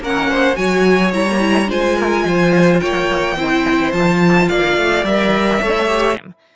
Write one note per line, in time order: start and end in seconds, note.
0.00 0.56 A#3
0.00 0.54 C#4
0.00 0.30 A#4
0.00 0.55 F#5
0.30 0.58 C5
0.54 1.13 F#3
0.54 1.10 F#4
0.54 1.69 C#5
0.54 1.11 G#5
1.13 1.68 G3
1.13 1.27 E4
1.13 1.69 A#5
1.31 1.39 A#3
1.39 1.67 E4
1.68 2.24 G#3
1.68 3.36 F4
1.68 1.97 C5
1.68 2.79 G#5
1.97 2.25 A#4
2.24 2.80 F3
2.24 2.80 C5
2.79 3.35 A#3
2.79 3.36 C#5
2.79 3.92 G5
3.35 3.91 C4
3.35 3.92 E4
3.35 4.49 C5
3.92 4.48 F3
3.92 5.04 F4
3.92 4.48 A5
4.48 4.77 A#3
4.48 5.61 D5
4.48 5.04 F5
4.77 5.03 A3
5.03 5.59 G3
5.03 5.62 A#4
5.03 6.17 E5
5.61 6.17 A3
5.61 5.87 A4
5.61 6.17 C#5
5.87 6.15 G4